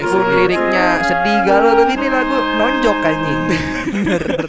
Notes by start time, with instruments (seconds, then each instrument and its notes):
0.00 bassoon A#3, clarinet F4, oboe A#4, flute C#5
0.26 clarinet F#4
0.48 bassoon C4, clarinet F4, oboe G#4, flute D#5
0.74 clarinet D#4
0.97 clarinet C#4, bassoon C#4, flute F5
1.46 bassoon A#3, oboe A#4, flute G5
1.93 bassoon G#3, clarinet D#4, oboe C5, flute G#5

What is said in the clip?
Iya sih, iya liriknya sedih galau tapi ini lagu nonjok anjing. bener,